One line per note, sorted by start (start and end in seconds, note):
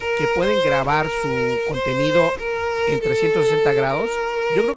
0.00 0.41 A#4
0.41 0.84 C5
0.87 1.72 A#4
1.72 2.37 C5
2.38 3.00 A#4
3.00 3.87 A4
3.89 4.74 A#4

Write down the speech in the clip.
que pueden grabar su contenido en 360 grados. Yo creo